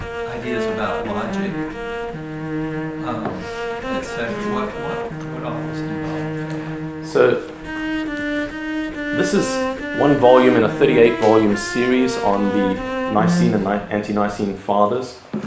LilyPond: \new Staff \with { instrumentName = "cello" } { \time 4/4 \tempo 4 = 141 ais4 a4 ais8 gis8 g8 dis8 | ais4 dis2. | ais4 c'8 ais8 gis4 ais4 | dis1~ |
dis2 dis'4 d'4 | dis'4 d'4 c'4 d'4 | dis'4 dis4 e'4 f'4 | ais4 b4 c'4 f4 | }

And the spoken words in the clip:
ideas about logic um, etc. What, what, what all was involved there? So, this is one volume in a 38 volume series on the Nicene and ante Nicene Fathers.